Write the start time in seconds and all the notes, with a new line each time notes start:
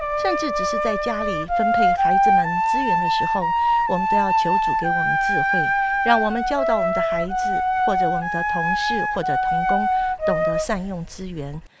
0.00 D5
1.48 F5
1.96 G5
2.43 A5
3.40 A#5
3.87 A5
4.83 G5
6.28 F#5
6.54 E5
7.27 F#5
8.20 G#5
9.20 F#5
10.19 D#5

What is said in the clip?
甚至只是在家里分配孩子们资源的时候，我们都要求主给我们智慧，让我们教导我们的孩子，或者我们的同事或者童工，懂得善用资源。